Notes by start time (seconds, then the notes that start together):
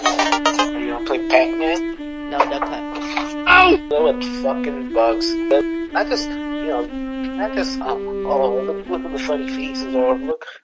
0.00 D4
0.97 E4
1.97 D4
3.97 B3
4.90 E4
5.91 D4
6.88 C4
7.85 G3
8.85 C4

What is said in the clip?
Are you gonna play Pac-Man? No, duck hunt. Deal with fucking bugs. Not just, you know, not just, uh, oh, look, look at the funny faces, or look,